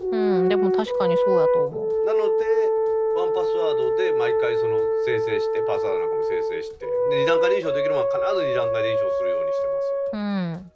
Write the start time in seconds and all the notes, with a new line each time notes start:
0.00 F#4
0.86 B4
1.72 A4
6.81 B4
7.62 C#5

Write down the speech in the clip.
うんでも確かにそうやと思なのでワンパスワードで毎回その生成してパスワードなんかも生成してで二段階認証できるのは必ず二段階認証するようにしてます。ううん。